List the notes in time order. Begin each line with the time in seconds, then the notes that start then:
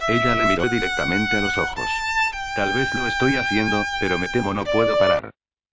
0.00 E5
0.59 F#5
1.76 A5
2.32 G5
4.65 D5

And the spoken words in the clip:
Ella le miró directamente a los ojos. Tal vez lo estoy haciendo, pero me temo no puedo parar.